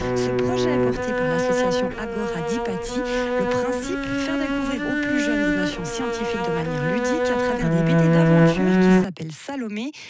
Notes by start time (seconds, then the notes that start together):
0.00 B2
0.95 B3
1.93 A#3
2.87 B3
3.83 C#4
4.77 D4
5.72 A#3
6.65 B3
7.61 E3
8.55 F#3